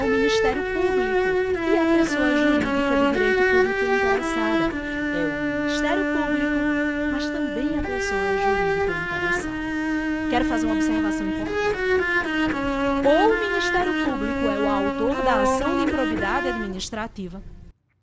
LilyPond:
\new Staff \with { instrumentName = "cello" } { \time 4/4 \tempo 4 = 115 a'4 fis'2 e'4 | d'4 cis'4 fis'4 g'4 | e'4 d'2.~ | d'2. g'4~ |
g'4 f'4 dis'2~ | dis'2 gis'8 fis'8 f'8 dis'8 | cis'4 dis'8 f'4 dis'8 cis'4~ | cis'4 c'4 cis'8 dis'8 f'4 | }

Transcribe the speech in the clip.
o Ministério Público e a pessoa jurídica de direito público interessada. É o Ministério Público, mas também a pessoa jurídica interessada. Quero fazer uma observação importante. Ou o Ministério Público é o autor da ação de improbidade administrativa,